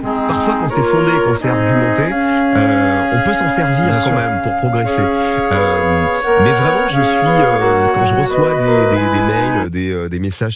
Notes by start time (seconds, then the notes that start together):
0.00 G#3 C4 D#4 G#4
0.69 A#3 F4 A#4 C#5
1.38 C4 D#4 G#4 D#5
2.08 C#4 F5
3.44 C#3
4.82 C#4 G#4 C#5
5.52 B3
6.22 A#3 A#4 F#5
6.57 B3
6.89 C#4 G#4 F5
7.24 B3
7.57 A#3 F#4 F#5
7.94 F#3
8.28 B3 B4 D#5
8.66 A#3
8.95 G#3 E4 G#5
9.31 D#4